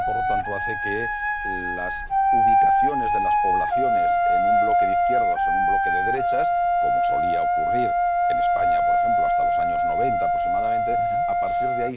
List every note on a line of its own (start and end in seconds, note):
0.00 0.41 F#5
0.42 2.07 G#5
2.09 2.89 G5
2.89 3.70 G#5
3.70 5.34 F5
5.34 6.16 G5
6.16 11.91 F5